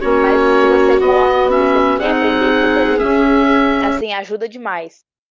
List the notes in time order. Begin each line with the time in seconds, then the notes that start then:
0.00 A#3 C#4 F#4 C#5
1.00 B3 D#5
1.49 C#4 E5
1.99 C4 D#4 G#4 F#5
2.98 C#4 E5